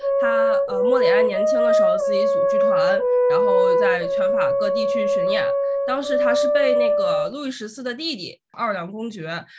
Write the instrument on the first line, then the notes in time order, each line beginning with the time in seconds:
horn
0.00 C#5
0.68 B4
1.32 D#5
1.99 C#5
2.98 B4
4.00 C#5
6.01 D5